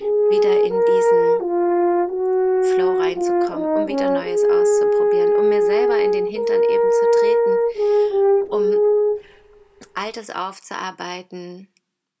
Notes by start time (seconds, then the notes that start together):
0.00 G#4
0.70 A#4
1.40 F4
2.08 F#4
3.15 F4
3.53 D#4
3.86 C#4
4.22 G#4
6.34 A#4
7.75 G#4
8.10 G4
8.49 G#4